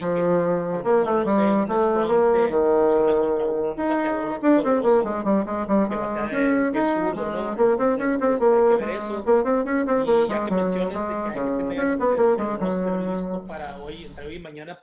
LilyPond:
\new Staff \with { instrumentName = "bassoon" } { \time 4/4 \tempo 4 = 143 f2 ais8 a8 g4 | a4 ais4 dis2~ | dis4 dis'4. d'8 c'8 ais8 | gis8 g8 gis8 g8 gis4 cis'4 |
dis'4 gis4 ais8 c'8 cis'8 c'8 | ais4 gis4 ais8 c'8 cis'8 c'8 | ais8 gis8 fis4 gis4 cis4 | cis'8 b8 ais8 gis8 fis2 | }